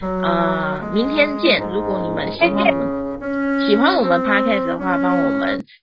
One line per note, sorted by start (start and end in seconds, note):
0.01 0.80 F#3
0.80 1.57 G#3
1.57 2.37 G#2
2.38 3.18 C#3
3.19 3.99 C#4
4.01 4.78 C4
4.78 5.58 C#4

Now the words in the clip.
呃，明天见！如果你们喜欢我们 喜欢我们 podcast 的话，帮我们